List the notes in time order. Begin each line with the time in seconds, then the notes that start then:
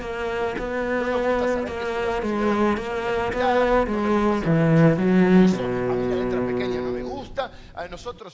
0.00 A#3
0.58 B3
1.67 A#3
2.22 G#3
2.77 A#3
3.32 B3
3.87 G#3
4.45 E3
4.97 F#3
5.52 B2